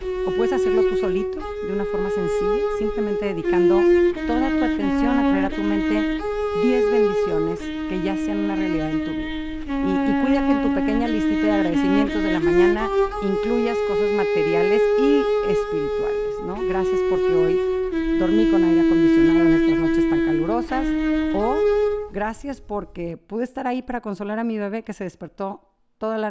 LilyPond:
\new Staff \with { instrumentName = "viola" } { \time 4/4 \tempo 4 = 87 fis'2 gis'2~ | gis'4 f'4 dis'4 cis'4 | dis'4 gis'2 dis'4~ | dis'2 cis'2 |
dis'4 cis'8 dis'8 f'8 g'8 gis'4~ | gis'1 | fis'2 e'2~ | e'2 dis'4 gis'4 | }